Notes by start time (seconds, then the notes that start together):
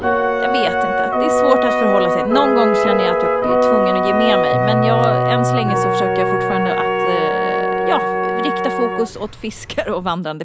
0.00 A#3 F#4 C#5 F#5
1.11 B3 B4 D#5
2.27 G#3 G#4 E5
2.85 A#3
3.41 B3 F#4 D#5
4.51 B2
5.66 F#3 A#4 C#5